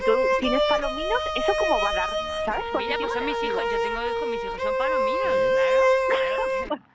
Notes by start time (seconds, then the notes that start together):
0.00 C5
0.43 D5
0.81 D#5
2.51 A#4
4.57 C5